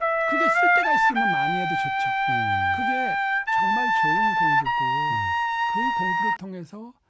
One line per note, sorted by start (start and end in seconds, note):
0.00 0.55 E5
0.55 0.83 F5
0.83 1.12 A5
1.15 3.46 G5
3.46 4.63 A5
4.64 6.37 A#5